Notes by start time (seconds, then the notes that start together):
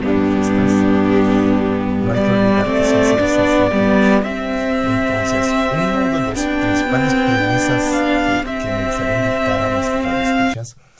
0.00 G2 B3 D4 G4
2.11 G3 G4 D5
2.64 A3 C4
3.18 B3 D4
3.71 G3 B3
4.22 C4 E5
6.33 B3 D4 G5
6.87 C4
7.39 D4
7.92 F5
8.43 C4 E5
10.02 F5